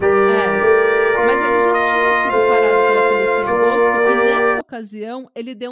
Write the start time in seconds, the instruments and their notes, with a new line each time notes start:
0.00 tuba G3, trombone G4, horn A#4, trumpet D5
0.60 tuba A3
1.15 tuba A#3, trombone F4
1.73 trumpet D#5
2.29 tuba A3, horn C5, trumpet F5
3.46 tuba A#3, horn A#4, trumpet D5
4.05 trombone G4